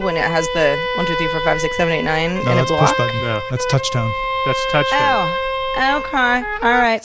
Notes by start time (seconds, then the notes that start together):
0.00 B4
2.33 C5
3.56 B4
3.76 C5
6.40 G#4
6.60 A#4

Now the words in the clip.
When it has the one, two, three, four, five, six, seven, eight, nine no, in that's a block. Push button. No, that's touch tone. That's touchdown. Oh, okay. All right.